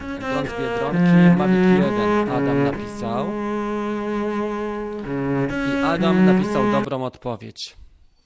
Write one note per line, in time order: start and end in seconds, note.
0.00 0.21 C#4
0.21 0.44 C4
0.47 0.91 A#3
0.91 1.37 F3
1.37 1.82 F#3
1.82 2.26 G#3
2.26 2.72 C#3
2.75 5.04 G#3
5.04 5.49 C#3
5.49 5.95 C#4
5.98 6.41 F#3
6.41 6.85 G#3